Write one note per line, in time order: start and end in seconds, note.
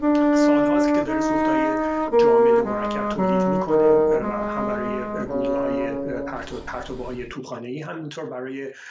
0.00 1.05 D4
1.06 2.11 D#4
2.11 2.63 A#3
2.63 3.16 G#3
3.16 3.67 F#3
3.67 4.19 D#3
4.21 5.26 G#3
5.26 6.32 C#3